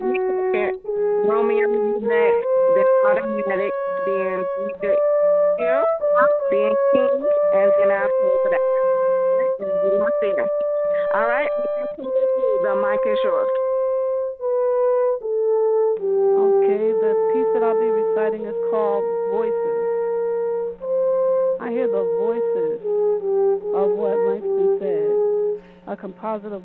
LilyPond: \new Staff \with { instrumentName = "horn" } { \time 4/4 \tempo 4 = 75 fis'4 gis'4. ais'8 c''4 | cis''2 d''4 e''8 d''8 | cis''4 d''4 c''2 | d''2. c''4~ |
c''2 b'4 a'4 | g'4 a'2 ais'4~ | ais'2 c''4 ais'4~ | ais'8 gis'8 g'8 gis'8 ais'8 g'8 gis'4 | }